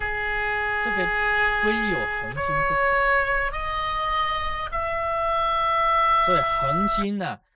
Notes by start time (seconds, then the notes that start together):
0.00 G#4
2.35 C#5
3.51 D#5
4.71 E5